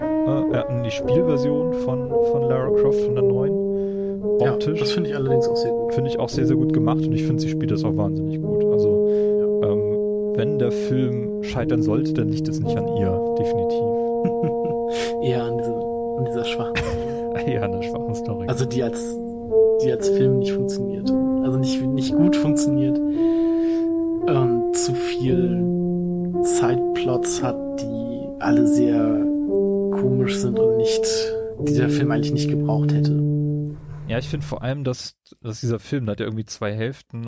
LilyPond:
\new Staff \with { instrumentName = "tuba" } { \time 4/4 \tempo 4 = 57 dis'8 cis'8 b4 ais8 gis8 g4 | gis4 ais4 dis2 | gis2. dis4 | ais1~ |
ais2~ ais8 a8 g4 | c'4 d'4 e'4 f'4 | f4 f'4 cis'4 d'4 | g4 a4 d2 | }